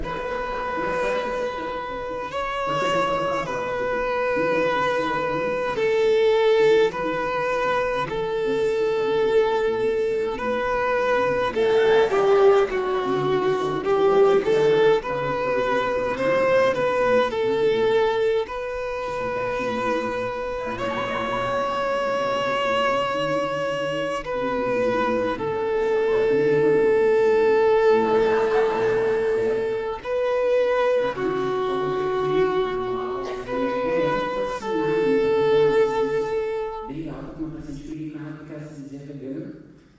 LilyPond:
\new Staff \with { instrumentName = "violin" } { \time 4/4 \tempo 4 = 52 b'2 cis''4 b'4~ | b'4 a'4 b'4 a'4~ | a'4 b'4 a'8 g'8 fis'4 | g'8 a'8 b'4 c''8 b'8 a'4 |
b'2 cis''2~ | cis''4 b'4 a'2~ | a'2 b'4 fis'4~ | fis'4 b'4 a'2 | }